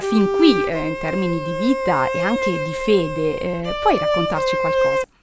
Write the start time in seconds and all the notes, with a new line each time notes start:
0.00 G4
0.73 C5
3.64 D5
4.34 C5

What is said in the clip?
fin qui eh, in termini di vita e anche di fede. Eh, puoi raccontarci qualcosa?